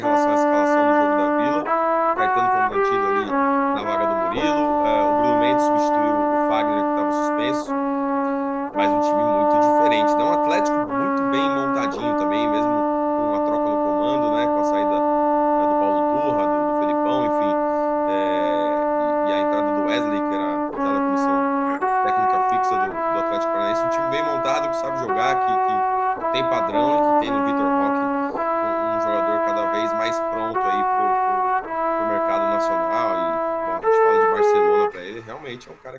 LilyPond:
\new Staff \with { instrumentName = "trombone" } { \time 4/4 \tempo 4 = 55 d'4. e'8 fis'8 g'8 cis'8 e'8 | d'2. cis'4 | d'2 cis'4 d'4~ | d'1~ |
d'2. cis'4 | fis'4 e'2 fis'4 | e'8 d'8 cis'4 e'2 | fis'4 e'2 a'8 gis'8 | }